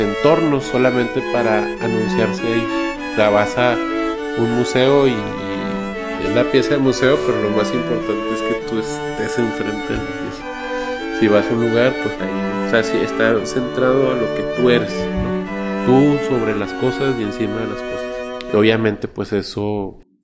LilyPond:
<<
  \new Staff \with { instrumentName = "violin" } { \time 4/4 \tempo 4 = 101 e''4 fis''4 gis''4 a''4 | gis''8 a''8 gis''8 fis''8 e''4 fis''4~ | fis''4 e''2~ e''8 d''8~ | d''4. cis''4 fis''4.~ |
fis''4. g''2 fis''8~ | fis''8 e''2 d''4.~ | d''2 e''2 | fis''4 dis''2. | }
  \new Staff \with { instrumentName = "violin" } { \time 4/4 cis''4 b'2 a'8 b'8 | cis''4 b'4. a'4. | b'2 a'4. b'8~ | b'4. a'2~ a'8~ |
a'4. b'4 a'4.~ | a'8 b'4 a'8 g'8 fis'4.~ | fis'8 g'8 a'8 fis'8 b'4 a'8 g'8 | fis'1 | }
  \new Staff \with { instrumentName = "viola" } { \time 4/4 a'4 dis'4 f'4 fis'4 | e'4 d'4 e'4 d'4~ | d'2 cis'8 d'8 e'8 fis'8~ | fis'8 e'2 d'4.~ |
d'2~ d'8 e'4 d'8~ | d'4. cis'4 a4.~ | a4 d'2 cis'4~ | cis'4 b2. | }
  \new Staff \with { instrumentName = "cello" } { \time 4/4 a2 gis4 fis4 | cis'4 b4 cis'4 d'8 cis'8 | b8 a8 g4 a8 d'8 cis'8 b8 | a8 g8 e8 a4 d4 d'8~ |
d'8 cis'4 b4 cis'4 d'8~ | d'8 g4 a4 d4.~ | d8 e8 fis4 g4 a4 | ais4 b2. | }
>>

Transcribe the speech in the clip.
entornos solamente para anunciarse a ellos. O sea, vas a un museo y, y es la pieza de museo, pero lo más importante es que tú estés enfrente de la pieza. Si vas a un lugar, pues ahí, ¿no? O sea, si está centrado a lo que tú eres, ¿no? Tú sobre las cosas y encima de las cosas. Obviamente, pues eso,